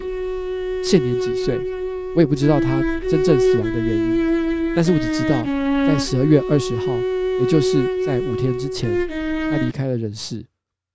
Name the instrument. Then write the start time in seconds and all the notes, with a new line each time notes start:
viola
0.00 F#4
2.41 E4
3.01 F#4
3.62 E4
4.85 D#4
5.44 C#4
6.07 F#4
8.82 F4
9.09 D#4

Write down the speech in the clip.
现年几岁，我也不知道他真正死亡的原因，但是我只知道在十二月二十号，也就是在五天之前，他离开了人世。